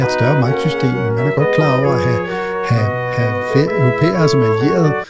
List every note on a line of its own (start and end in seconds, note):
0.00 0.44 B3
0.00 0.44 D#4
0.00 0.68 F#4
0.00 0.44 B4
0.44 0.91 A#3
0.44 1.36 C#4
0.44 1.13 F#5
0.69 0.92 G#4
0.91 1.37 F#3
0.91 1.38 A#4
1.16 1.39 E5
1.36 1.59 G#3
1.36 1.59 B3
1.36 2.26 B4
1.36 1.84 D#5
1.59 1.82 F#3
1.59 1.82 D#4
1.82 2.29 F3
1.82 2.28 G#4
1.82 2.76 C#5
2.26 2.74 F#3
2.26 3.66 F#4
2.26 2.72 A#4
2.74 3.20 B2
2.74 4.12 B4
2.74 3.67 D#5
3.20 3.42 B3
3.48 3.64 A3
3.64 4.10 G#3
3.64 4.58 E4
3.64 4.12 E5
4.13 4.59 A3
4.13 5.04 A4
4.13 4.82 C#5
4.59 4.82 G#3
4.59 5.04 F#4
4.82 5.04 F#3
4.82 5.04 D5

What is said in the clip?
af et større magtsystem, jamen, man er godt klar over at have, have, have europæere som allierede.